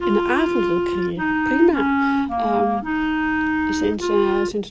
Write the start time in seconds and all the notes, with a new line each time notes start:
0.00 F4
1.16 D#4
1.71 C#4
2.27 A#3
2.82 D#4
3.98 F4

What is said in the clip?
in de avond wil creëren. Prima. Um, sinds, uh, sinds